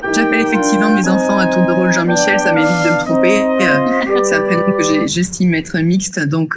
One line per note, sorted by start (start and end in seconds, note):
0.00 0.57 D#4
0.00 0.53 G4
0.00 1.02 A#4
0.00 1.03 G5
0.53 1.03 D4
0.53 1.03 F4
1.03 2.04 C4
1.03 2.06 D#4
1.03 2.06 C5
1.03 2.05 G#5
2.05 3.06 B3
2.05 3.08 D4
2.05 3.06 D5
2.05 2.54 G5
2.54 3.05 F5
3.06 4.07 C4
3.06 3.57 D#4
3.06 4.07 C5
3.06 4.07 D#5
3.57 4.06 F4
4.06 5.08 G3
4.06 5.07 G4
4.06 5.09 B4
4.06 5.11 D5